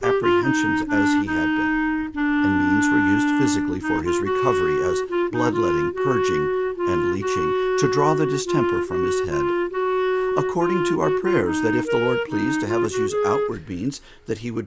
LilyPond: \new Staff \with { instrumentName = "clarinet" } { \time 4/4 \tempo 4 = 142 g'8 f'8 dis'4 d'4 dis'4~ | dis'4 d'2.~ | d'4 dis'8 f'8 fis'2 | f'8 dis'8 f'4 fis'2 |
f'4 fis'2. | f'4 fis'4 f'4 fis'4~ | fis'4 f'4 fis'8 f'8 dis'4 | ais'4 dis'4 f'8 fis'8 gis'4 | }